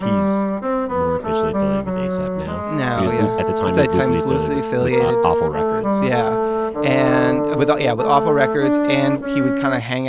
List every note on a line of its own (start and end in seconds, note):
0.00 0.61 G3
0.61 0.88 C4
0.88 1.19 B3
1.23 1.52 A3
1.52 1.83 G3
1.85 2.45 F#3
2.45 3.04 G#3
3.04 4.88 A3
4.90 5.51 A#3
5.52 5.82 A3
5.82 6.09 G3
6.09 6.71 A3
6.73 7.95 D3
7.96 8.58 A3
8.58 9.19 D4
9.20 9.80 C#4